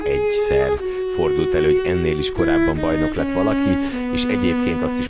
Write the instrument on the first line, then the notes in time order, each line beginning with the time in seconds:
viola
0.00 G#4
0.79 F#4
2.36 E4
2.76 D#4
3.15 C#4
3.91 B3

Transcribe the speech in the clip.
egyszer fordult elő, hogy ennél is korábban bajnok lett valaki, és egyébként azt is